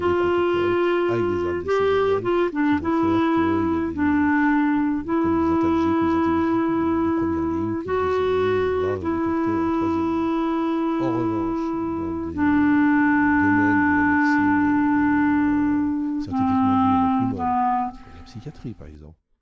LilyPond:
\new Staff \with { instrumentName = "clarinet" } { \time 4/4 \tempo 4 = 107 f'2. g'4 | f'8 d'8 e'2 d'4~ | d'4 e'2.~ | e'2 fis'2 |
e'1~ | e'2 d'2~ | d'1~ | d'4 c'2 b4 | }